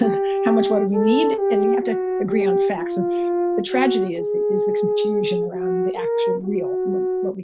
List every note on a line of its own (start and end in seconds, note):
0.00 0.91 G4
0.92 1.37 A4
1.37 1.81 G4
1.81 2.27 F#4
2.28 2.74 G4
2.76 3.67 F4
3.67 4.12 F#4
4.14 5.51 G#4
5.51 5.94 F#4
5.94 6.40 A#4
6.43 7.34 F#4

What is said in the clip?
how much water we need, and we have to agree on facts. And the tragedy is the, is the confusion around the actual real and what, what we